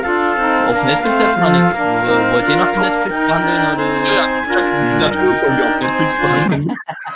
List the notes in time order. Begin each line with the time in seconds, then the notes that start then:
0.00 D4 F4 A4 F5
0.36 C4 D#4
0.70 A#3 D4 A#4
1.03 A3 C4 C5
1.36 F3 F4 A4
1.71 A#3 D4 A#4
2.04 C4 D#4
2.39 D4 F4
2.74 A#3 D4
3.09 D#4 G5
3.41 D4
3.75 C4 C5 G#5
4.45 D4 F4 A#4
5.12 D#4 G5
5.47 D4
5.81 C4 C5 G#5
6.16 D4 F4